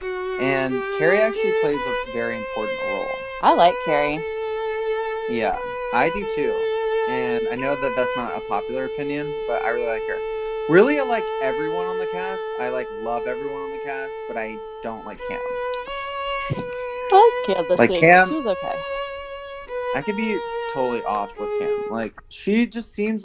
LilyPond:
\new Staff \with { instrumentName = "violin" } { \time 4/4 \tempo 4 = 87 fis'4 g'4 a'8 b'8 c''4~ | c''4 b'4 a'2 | b'4 a'2 b'4 | a'1~ |
a'1~ | a'2 b'4 cis''4 | b'2 cis''2~ | cis''8 b'8 ais'2 gis'4 | }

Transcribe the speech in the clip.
and Carrie actually plays a very important role. I like Carrie. Yeah, I do too, and I know that that's not a popular opinion, but I really like her. Really, I like everyone on the cast. I like love everyone on the cast, but I don't like Cam. I liked Cam this Like week. Cam- She was okay. I could be totally off with Cam. Like she just seems